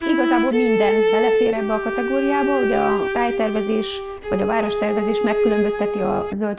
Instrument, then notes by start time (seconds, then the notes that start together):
violin
0.01 E4
0.52 A4
1.55 G4
4.23 G#4